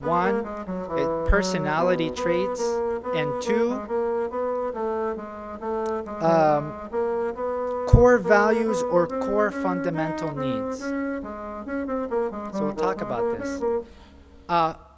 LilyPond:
\new Staff \with { instrumentName = "bassoon" } { \time 4/4 \tempo 4 = 139 b8 ais8 gis8 fis8 e4 fis4 | b,4 b4 ais4 b4 | ais8 gis8 ais4 b4 a4 | gis4 a4 gis8 fis8 gis4 |
ais4 b2 ais4 | b4 c'4 cis'4 dis'4 | c'4 cis'4 gis4 cis'8 c'8 | ais8 gis8 g8 dis8 gis8 ais8 cis'8 ais8 | }